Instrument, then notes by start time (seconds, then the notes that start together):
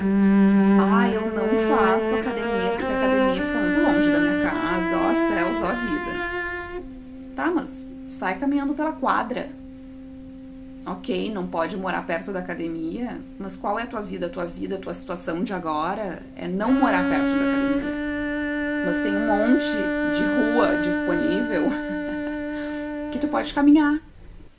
cello
0.00 G3
1.12 A3
2.23 A#3
2.81 C4
3.37 D4
4.49 E4
5.67 F4
6.78 C4
16.68 C#4
17.81 D4